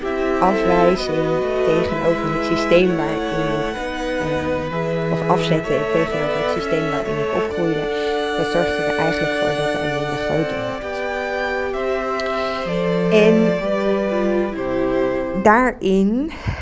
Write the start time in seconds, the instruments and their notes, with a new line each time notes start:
0.00 cello C4, viola E4, violin G4 E5
0.50 violin A4
0.94 cello B3, viola F#4, violin B4 D#5
1.42 cello A3
1.88 cello G#3, viola E4, violin E5
2.82 cello A3, violin C#5 F#5
3.73 cello B3, viola D#4, violin B4
4.70 cello E3, viola G#4, violin E5
5.63 cello A3, viola A4, violin C#5
6.10 cello B3, violin D5
6.58 cello C#4, violin E5
7.04 cello A3, violin C#5
7.50 cello D4, violin D5 F#5
10.34 cello C4
10.80 cello B3, viola G4, violin G5
11.73 cello C4, violin C5 E5
12.65 cello F3, viola A4, violin D5
13.60 cello G3, viola G4, violin B4
14.10 viola F4
14.51 cello C3, viola E4, violin G4 C5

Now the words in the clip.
afwijzing tegenover het systeem waarin ik. Uh, of afzetten tegenover het systeem waarin ik opgroeide. Dat zorgde er eigenlijk voor dat de ellende groter werd. En daarin